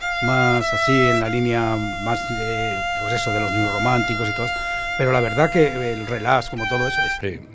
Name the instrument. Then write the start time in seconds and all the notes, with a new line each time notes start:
violin
0.00 F5
0.61 E5
1.25 F5
6.57 G5